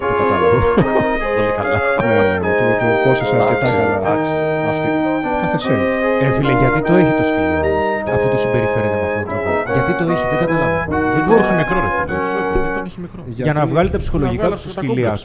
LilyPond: <<
  \new Staff \with { instrumentName = "trumpet" } { \time 4/4 \tempo 4 = 149 cis''2 dis''2 | f''4 g''4 gis''4 g''4 | f''2 g''2~ | g''2 dis''2 |
f''4 g''2 ais''4 | gis''2. e''4 | fis''4 dis''4 gis''4 fis''4 | gis''2 fis''2 | }
  \new Staff \with { instrumentName = "horn" } { \time 4/4 gis'4 ais'4 gis'8 ais'8 c''4 | cis''2 c''4 g'4 | c''4 ais'2.~ | ais'8 c''8 d''4 c''2 |
ais'1 | c''2. gis'4 | cis''4 b'2 ais'4 | dis''4 cis''8 b'8 ais'2 | }
  \new Staff \with { instrumentName = "trombone" } { \time 4/4 f'2 dis'4 gis'4~ | gis'4 ais'4 dis'2~ | dis'4 d'4 dis'2~ | dis'4 d'4 g'4 gis'4 |
f'4 dis'2.~ | dis'2. e'8 dis'8 | cis'4 fis'4 e'4 fis'4~ | fis'4 f'4 cis'2 | }
  \new Staff \with { instrumentName = "tuba" } { \time 4/4 cis'8 c'8 ais4 c'4 gis4 | cis'4 ais4 gis4 ais4 | gis4 ais4 dis2 | dis'4 b4 c'2 |
d'4 dis'2 g4 | gis2. cis'8 b8 | ais4 b4 e4 dis'4 | b4 cis'4 fis2 | }
>>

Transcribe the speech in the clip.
το κατάλαβε. Πολύ καλά. ναι, ναι, ναι. Του, του κόστησε αρκετά Άξιζε, καλά. άξιζε όμως. Αυτή, κάθε σέντ. Ρε φίλε, γιατί το έχει το σκυλί ο άλλος, αφού του συμπεριφέρεται με αυτόν τον τρόπο; Γιατί το έχει, δεν καταλαβαίνω. Γιατί Δεν τον μπορώ έχει να- μικρό, ρε φίλε. Του είπε, γιατί τον έχει μικρό. Για- Για να Γιατί- βγάλει τα ψυχολογικά Να του βγάλει στο τα σκυλί, ας κόμπλεξ